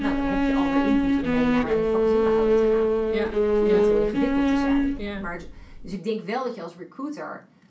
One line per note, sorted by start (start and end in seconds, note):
0.00 1.23 C#4
1.25 1.66 B3
1.67 3.31 A3
3.32 4.14 G#3
4.14 4.96 C#4